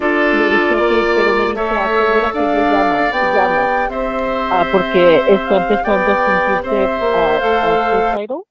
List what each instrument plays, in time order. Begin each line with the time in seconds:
0.00 bassoon D4, clarinet F4, oboe A4, flute D5
0.76 bassoon A#3, oboe D5
1.53 bassoon A3, clarinet A4, oboe C#5, flute E5
2.33 bassoon D4, oboe D5, flute F5
3.11 bassoon B3, clarinet G4, flute G5
3.88 bassoon C4, oboe C5, flute E5
5.44 flute F5
5.83 bassoon B3, oboe D5, flute G5
6.62 bassoon C4, oboe C5, flute E5
7.00 bassoon A#3
7.39 bassoon A3, clarinet A4, flute F5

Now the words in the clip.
le dije, ok, pero me dice, asegura que yo llama, llamo, Ok. ah, porque está empezando a sentirse ah, ah, suicidal.